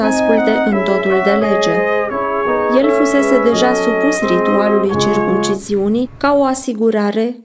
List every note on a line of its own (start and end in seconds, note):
0.00 0.70 C4
0.00 0.70 D#4
0.00 0.72 D#5
0.00 0.37 G#5
0.37 0.72 F#5
0.71 1.41 C#4
0.71 1.06 E4
0.71 1.06 G#4
0.71 1.42 E5
1.07 1.40 F#4
1.07 1.75 C#5
1.40 2.10 G#3
1.40 2.10 G#4
1.40 2.09 D#5
1.75 2.09 C5
2.09 2.45 C#4
2.09 2.45 E4
2.09 2.79 G#4
2.09 2.79 C#5
2.46 2.80 B3
2.46 2.81 D#4
2.79 3.15 A3
2.79 4.19 C#4
2.79 3.14 C#5
2.79 3.51 E5
3.15 3.50 G#3
3.15 3.49 B4
3.49 4.21 F#3
3.49 4.19 A4
3.49 4.88 D#5
4.19 4.91 G#3
4.19 4.89 C4
4.19 4.53 G#4
4.53 4.88 F#4
4.88 5.63 C#3
4.88 5.60 G#3
4.88 5.62 F4
4.88 5.58 C#5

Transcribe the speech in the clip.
asculte în totul de lege. El fusese deja supus ritualului circunciziunii ca o asigurare